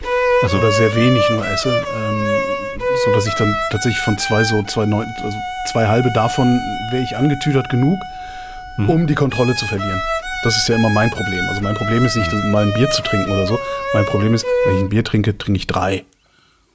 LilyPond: \new Staff \with { instrumentName = "violin" } { \time 4/4 \tempo 4 = 129 b'4 cis''4 d''4 e''8 d''8 | cis''2 b'4 e''4 | fis''4 g''4 fis''2~ | fis''1~ |
fis''1 | gis''4 e''4 fis''4 gis''4 | fis''4 e''2 dis''4 | e''8 dis''8 cis''2 b'4 | }